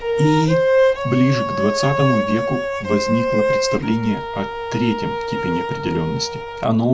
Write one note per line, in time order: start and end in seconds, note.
0.00 0.47 A#4
0.47 0.95 C5
0.95 2.84 C#5
2.84 3.79 C5
3.82 6.65 A#4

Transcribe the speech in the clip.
И ближе к 20 веку возникло представление о третьем типе неопределенности. Оно